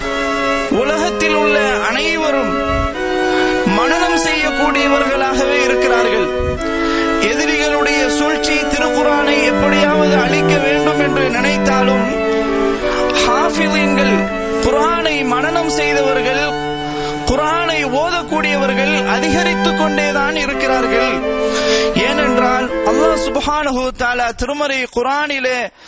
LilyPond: <<
  \new Staff \with { instrumentName = "violin" } { \time 4/4 \tempo 4 = 82 e''4 dis''2 e''4 | fis''4 gis''4 fis''8 e''8 dis''4~ | dis''4 e''4 fis''2~ | fis''4 e''8 fis''2 e''8~ |
e''4. d''4 e''4.~ | e''8 fis''2.~ fis''8~ | fis''4 g''2. | e''4 d''4 e''4 c''4 | }
  \new Staff \with { instrumentName = "violin" } { \time 4/4 cis''4 c''2 cis''4 | b'2 cis''4 b'4~ | b'4 a'2. | b'4. a'8 g'8 a'8 fis'8 b'8~ |
b'8 a'8 g'8 fis'4 b'4 a'8~ | a'1~ | a'4 b'2. | g'4 a'4 b'4 a'4 | }
  \new Staff \with { instrumentName = "viola" } { \time 4/4 gis'1 | fis'4 e'4 cis'4 fis'4~ | fis'4 e'4 d'2~ | d'1~ |
d'8 cis'4 d'2 cis'8~ | cis'8 d'2.~ d'8~ | d'1 | c'2 b4 e'4 | }
  \new Staff \with { instrumentName = "cello" } { \time 4/4 cis'4 gis2 cis'4 | dis'4 e'4 ais4 b4~ | b4 cis'4 d'4. cis'8 | b8 a8 g8 fis8 e8 d4 g8~ |
g8 a4 b8 a8 g4 a8~ | a8 d2.~ d8~ | d4 g2. | c'4 a4 gis4 a4 | }
>>